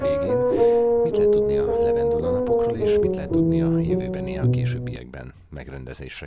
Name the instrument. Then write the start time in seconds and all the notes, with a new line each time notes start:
tuba
0.00 C#4
0.27 B3
0.56 A#3
1.11 G#3
1.67 A#3
2.22 B3
2.47 A#3
2.79 G#3
3.02 F#3
3.30 E3
3.88 F#3
4.41 B2